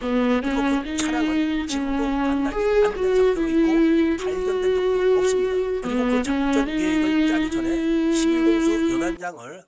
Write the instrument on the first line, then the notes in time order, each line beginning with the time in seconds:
viola
0.01 B3
0.42 C#4
0.84 D#4
1.68 C#4
2.52 G#4
2.96 F#4
3.36 E4
4.19 F#4
5.83 B3
6.25 C#4
6.66 D#4
7.49 E4